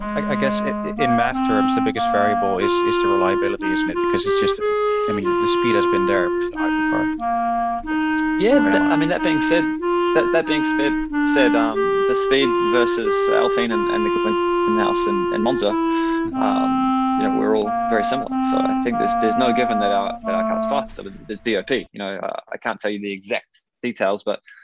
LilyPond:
\new Staff \with { instrumentName = "clarinet" } { \time 4/4 \tempo 4 = 92 gis4. ais8 c'4 ais4 | f'4. dis'8 f'8 g'8 gis'4 | f'2 dis'4 ais4 | dis'4 d'4 dis'4 f'4 |
dis'4 d'4 g'4 f'4 | g'4 f'2. | e'4 c'2 ais4 | c'4 ais2 a4 | }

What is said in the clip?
I, I, guess in math terms, the biggest variable is is the reliability, isn't it? Because it's just, I mean, the speed has been there with the hypercar. Yeah, I mean that being said, that that being said, said um, the speed versus Alpine and, and the Glickenhaus and, and Monza, mm-hmm. um, you know, we're all very similar. So I think there's there's no given that our that our car's faster, but there's BOP. You know, uh, I can't tell you the exact details, but